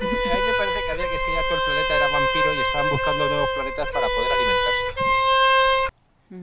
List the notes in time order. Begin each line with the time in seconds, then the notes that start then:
0.00 B4
0.98 C5
3.92 B4
4.96 C5